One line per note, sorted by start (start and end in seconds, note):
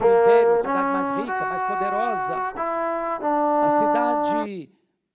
0.00 0.64 A#3
0.64 1.27 C#4
1.27 2.55 F#4
2.56 3.20 E4
3.20 4.46 D4